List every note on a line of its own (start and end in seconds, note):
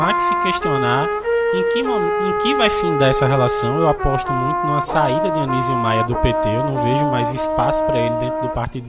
0.00 0.61 F4
0.61 1.22 G#4
1.23 1.84 A#4
1.84 3.98 G#4
3.98 4.25 F#4
4.25 4.86 F4
4.91 5.47 D#4
5.47 6.09 F4
6.14 6.73 D#4
6.73 7.34 D4
7.34 8.57 D#4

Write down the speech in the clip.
há que se questionar em que, em que vai findar essa relação. Eu aposto muito numa saída de Anísio Maia do PT. Eu não vejo mais espaço para ele dentro do Partido